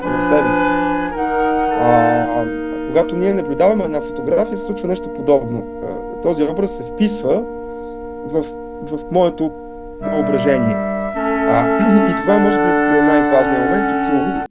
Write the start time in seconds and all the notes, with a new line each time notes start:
0.00 F3 D4 B4 G#5
1.10 D#3 D#4 A#4 F#5
1.70 A4
2.24 A#3 A#4 F5
3.32 D4
10.00 G3 E5
11.14 A3 C#4 A4
12.22 D3 D4 F#5
13.33 C#4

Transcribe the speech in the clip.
в себе си. А, когато ние наблюдаваме една фотография, се случва нещо подобно. Този образ се вписва в, в моето въображение. А, и това е, може би, най-важният момент, че психологи,